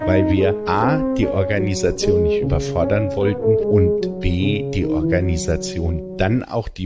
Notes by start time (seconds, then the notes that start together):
0.00 D#4
0.38 G#3
0.81 C4
1.21 C#4
1.56 F#3
2.01 G#3
2.42 C#3
2.79 C#4
3.21 B3
3.41 A3
3.60 G#3
4.00 F#3
4.41 C#3
4.81 D#3
4.99 E3
5.19 F#3